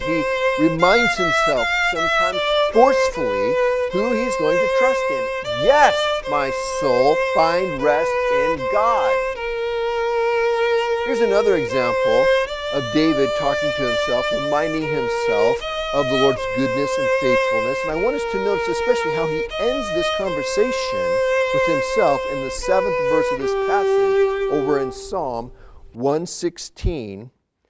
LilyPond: \new Staff \with { instrumentName = "violin" } { \time 4/4 \tempo 4 = 77 c''4 f''8 e''8 f''8 e''8 d''8 c''8 | b'4 c''2 d''4 | c''2 b'4 c''4 | ais'2. c''4 |
d''2. ais'4 | dis''4 c''2 ais'4~ | ais'4 dis''4 c''2~ | c''4 b'4 g'2 | }